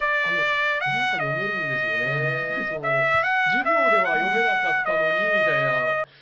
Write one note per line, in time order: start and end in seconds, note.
0.00 0.81 D5
0.81 1.19 F#5
1.19 2.80 D#5
2.82 3.23 E5
3.23 3.63 F#5
3.64 4.04 E5
4.04 4.85 F#5
4.85 6.04 D#5